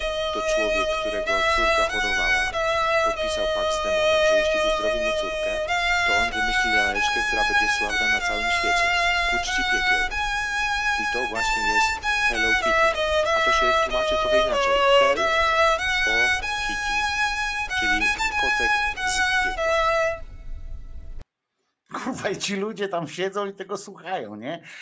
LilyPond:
\new Staff \with { instrumentName = "violin" } { \time 4/4 \tempo 4 = 95 dis''2 e''4 fis''4 | e''4 dis''2.~ | dis''4 f''4 fis''4 gis''4~ | gis''8 fis''8 f''2 fis''4 |
gis''2 a''4 gis''8 fis''8 | e''8 dis''8 e''4 dis''4 cis''4 | e''4 fis''4 gis''2 | fis''8 gis''16 a''16 gis''4 fis''4 e''4 | }